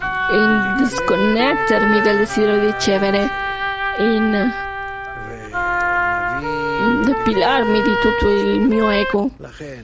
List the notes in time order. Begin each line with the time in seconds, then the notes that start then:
0.00 F#4
0.91 B4
1.37 A4
2.28 G4
5.52 F4
6.42 A#4
7.10 A4
7.32 A#4
8.70 C5